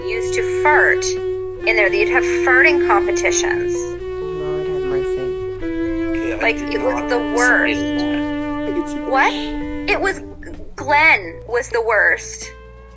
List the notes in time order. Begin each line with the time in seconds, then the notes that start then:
0.00 F#4
1.59 F4
3.99 F#4
5.60 E4
6.39 D4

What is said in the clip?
used to fart in there. They'd have farting competitions. Lord have mercy. Okay, Like, it was the worst. What? It was Glenn was the worst.